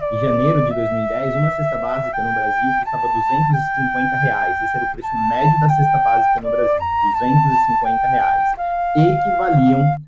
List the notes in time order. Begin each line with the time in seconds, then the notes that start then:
0.00 D5
0.69 E5
2.12 G5
2.85 A5
3.52 G5
5.02 A5
5.68 G5
6.43 D5
6.79 A#5
7.14 A5
7.84 G5
8.56 F5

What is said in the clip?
em janeiro de 2010, uma cesta básica no Brasil custava 250 reais. Esse era o preço médio da cesta básica no Brasil, 250 reais. Equivaliam